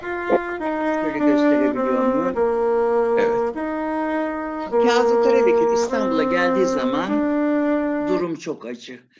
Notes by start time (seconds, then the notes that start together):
0.01 F4
0.59 D#4
1.18 D4
1.74 C4
2.35 A#3
3.54 D#4
4.71 A#3
5.88 C4
7.06 D4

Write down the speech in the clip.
Şöyle gösterebiliyor muyum? Evet. Şimdi Kazım Karabekir İstanbul'a geldiği zaman durum çok acı.